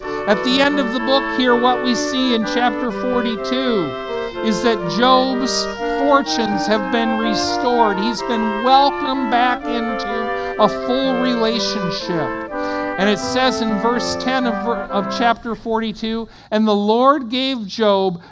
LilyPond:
<<
  \new Staff \with { instrumentName = "flute" } { \time 4/4 \tempo 4 = 125 d''2 cis''4 d''4~ | d''2. e''4~ | e''4 c''4 d''4 dis''4 | f''4 g''4 gis''8 g''8 f''4 |
g''8 a''8 ais''4 a''4. g''8 | f''2 e''4 d''4~ | d''4 c''4 d''4 e''4~ | e''4 d''2 c''4 | }
  \new Staff \with { instrumentName = "oboe" } { \time 4/4 a'1~ | a'4 g'8 a'8 b'4 c''4~ | c''2 ais'2~ | ais'2 c''4. ais'8~ |
ais'4 c''4. d''8 e''4 | d''2~ d''8 c''4. | b'4 a'4 g'2 | a'2 g'8 f'8 e'4 | }
  \new Staff \with { instrumentName = "clarinet" } { \time 4/4 fis'2 e'4 fis'4~ | fis'8 e'8 d'4 g'2~ | g'4 f'2 g'4 | d'4 dis'2 f'4 |
dis'8 f'8 g'4 f'4 e'4 | a'4 g'2 a'4 | g'4 e'4 d'4 c'4~ | c'2 b4 g4 | }
  \new Staff \with { instrumentName = "bassoon" } { \time 4/4 d8 e8 fis8 g8 a4 d4 | d'8 c'8 b4 g4 c'4~ | c'8 ais8 a4 g2 | ais4 dis'8 d'8 c'4 d'4 |
dis'4 e'4 f'4 cis'4 | d'8 c'8 b4 c'4 f4 | g4 a4 b4 c'8 b8 | a8 g8 f4 g4 c4 | }
>>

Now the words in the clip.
At the end of the book here, what we see in chapter 42 is that Job's fortunes have been restored. He's been welcomed back into a full relationship. And it says in verse 10 of, of chapter 42 And the Lord gave Job